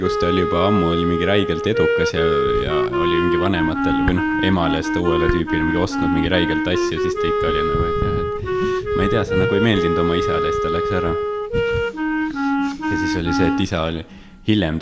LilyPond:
\new Staff \with { instrumentName = "clarinet" } { \time 4/4 \tempo 4 = 141 gis'1 | ais'4 gis'4~ gis'16 fis'8 f'4~ f'16~ | f'16 dis'8 cis'4 dis'4 cis'8 dis'8 f'16~ | f'8. dis'4 cis'4 dis'4 f'16~ |
f'16 fis'8 gis'2. fis'16~ | fis'8. gis'4 ais'4 gis'4~ gis'16~ | gis'2. ais'4 | dis'4 cis'4 dis'4 cis'4 | }